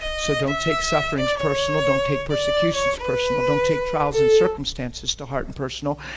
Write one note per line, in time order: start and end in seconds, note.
0.00 0.45 D#5
0.47 1.15 E5
1.17 1.37 D5
1.37 2.28 C#5
2.30 2.73 D5
2.73 2.96 C#5
2.98 4.11 B4
4.11 4.57 A4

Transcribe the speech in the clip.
So don't take sufferings personal. Don't take persecutions personal. Don't take trials and circumstances to heart and personal.